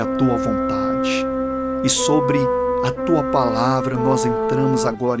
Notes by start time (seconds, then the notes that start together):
0.00 C4
1.95 B3
2.94 C4
3.93 A3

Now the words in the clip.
a tua vontade. E sobre a tua palavra nós entramos agora